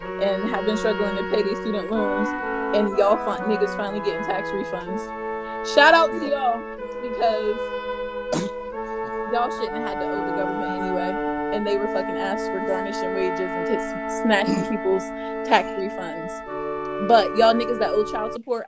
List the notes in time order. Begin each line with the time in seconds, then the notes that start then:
0.00 F#3 F#4 A#4 C#5
1.92 B3 D4 F#4 B4
2.40 A3 C#4
2.90 G#3 B3 E4
3.37 F#3 F#4
3.86 E3 E4 G#4
4.84 A3 A4 C#5
6.77 G#3 B4
8.71 A3 A4 C#5
9.66 D3 D4 F#5
10.14 E3
10.67 F#3
11.11 D3
11.61 A3 C#4 E5
16.46 D3 F#4 D5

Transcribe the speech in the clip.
and have been struggling to pay their student loans and y'all niggas finally getting tax refunds. Shout out to y'all because y'all shouldn't have had to owe the government anyway. And they were fucking asked for garnishing wages and t- snatching people's tax refunds but y'all niggas that owe child support